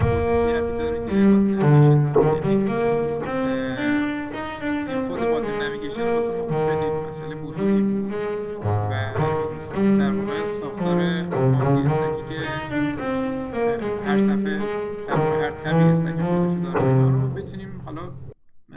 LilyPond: \new Staff \with { instrumentName = "double bass" } { \time 4/4 \tempo 4 = 111 ais2 g4 d4 | dis8 g8 ais4 c'4 d'4 | dis'8 d'8 c'8 ais8 gis4 ais4 | dis2 g4 gis4 |
gis,4 dis4 g4 gis4 | f4 c8 cis8 dis4 dis'8 d'8 | c'4 ais8 gis8 g4 gis4 | dis4 e4 f4 c4 | }